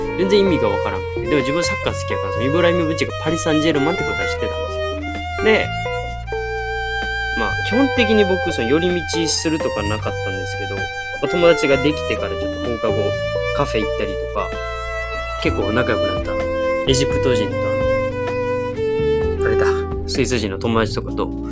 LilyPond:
\new Staff \with { instrumentName = "violin" } { \time 4/4 \tempo 4 = 96 ais'2 c''4 cis''4~ | cis''4 dis''4 f''4 dis''4 | f''2 g''2~ | g''2. ais''4 |
g''2 f''4 dis''8 d''8~ | d''2. e''4~ | e''4 d''4 c''4 b'4 | c''4 b'4 a'4 g'4 | }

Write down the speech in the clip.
全然意味がわからんくて、でも自分サッカー好きやから、そのイブラヒモビッチがパリ・サンジェルマンってことは知ってたんですよ。で、まあ、基本的に僕、その寄り道するとかなかったんですけど、まあ、友達ができてからちょっと放課後、カフェ行ったりとか、結構仲良くなったエジプト人とあの、あれだ、スイス人の友達とかと